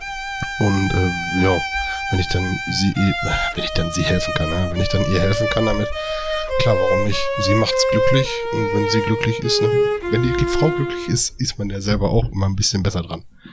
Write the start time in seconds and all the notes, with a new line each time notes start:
0.00 G5
2.94 F5
3.56 D#5
4.75 D5
5.91 D#5
6.49 C5
7.10 C#5
7.66 C5
8.24 A#4
9.42 G#4
10.01 F4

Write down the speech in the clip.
Und äh, ja, wenn ich dann sie äh, wenn ich dann sie helfen kann, ja, wenn ich dann ihr helfen kann damit, klar, warum nicht? Sie macht's glücklich und wenn sie glücklich ist, ne, wenn die Frau glücklich ist, ist man ja selber auch immer ein bisschen besser dran.